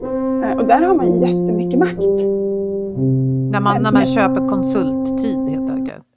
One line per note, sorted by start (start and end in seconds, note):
0.02 0.97 C4
0.97 1.96 F3
1.97 2.95 G3
2.95 3.92 C3
3.92 5.89 C4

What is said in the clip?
Eh, och där har man jättemycket makt. När man, när man köper konsulttid helt enkelt?